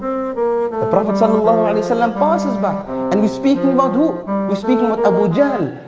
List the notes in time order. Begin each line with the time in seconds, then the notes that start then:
0.00 C4
0.35 A#3
0.70 A3
1.06 G3
1.42 F3
2.13 G3
2.85 C3
3.53 F3
4.25 G3
4.61 A3
4.95 A#3
5.28 G#3